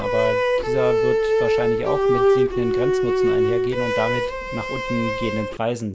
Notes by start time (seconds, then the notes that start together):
0.00 B4
0.62 A4
1.85 G4
2.51 F#4
3.71 B4
4.29 C5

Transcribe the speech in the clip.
Aber dieser wird wahrscheinlich auch mit sinkenden Grenznutzen einhergehen und damit nach unten gehenden Preisen,